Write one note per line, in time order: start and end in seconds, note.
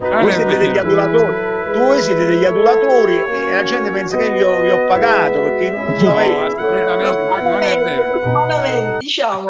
0.00 0.82 B3
0.00 0.83 D#4
0.00 0.82 F#4
0.00 2.45 B4
0.82 1.23 E3
0.82 3.29 E4
0.82 1.23 G#4
1.23 1.64 F#3
1.23 1.66 A4
1.64 2.47 G#3
1.64 2.47 B4
2.45 3.26 A3
2.45 2.87 A4
2.45 4.09 C#5
2.87 3.28 G4
3.26 4.09 A#3
3.26 4.12 C#4
3.26 4.91 F#4
4.10 4.94 B3
4.10 5.76 B3
4.10 4.93 D#5
4.91 5.76 G#3
4.91 5.33 E4
4.91 6.57 E5
5.35 5.76 F#4
5.76 6.16 C#4
5.76 8.22 E4
5.76 6.60 G#4
6.16 6.57 B3
6.57 7.40 A3
6.57 7.38 C#5
6.57 9.01 F#5
7.38 8.22 B3
7.38 8.61 B4
8.23 9.01 B2
8.23 9.01 D#4
8.64 9.01 A4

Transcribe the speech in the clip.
Ah, voi è siete degli adulatori voi siete degli adulatori e la gente pensa che io vi ho pagato perché non No, io vedo, non è- assolutamente, no, non è vero. Fortunatamente, diciamo.